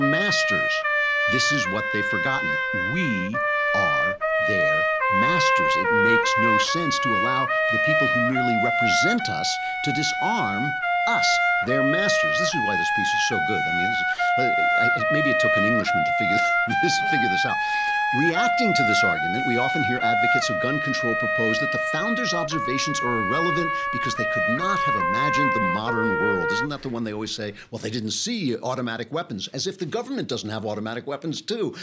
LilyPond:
\new Staff \with { instrumentName = "trumpet" } { \time 4/4 \tempo 4 = 72 dis''4 d''4 c''2 | d''4 dis''4 c''4 ais'8 c''8 | cis''4 dis''4 f''4 fis''4~ | fis''4 f''4 dis''4 gis''4 |
fis''4 f''4 dis''4 f''4 | g''4 gis''4 f''4 fis''4 | f''8 dis''2~ dis''8 cis''4~ | cis''4 dis''8 cis''8 c''4 ais'4 | }